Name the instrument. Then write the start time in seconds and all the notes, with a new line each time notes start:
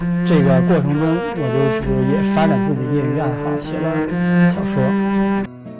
cello
0.00 F3
0.93 A#3
1.36 A3
1.85 G3
2.74 D3
3.64 D#3
4.10 F3
4.54 G3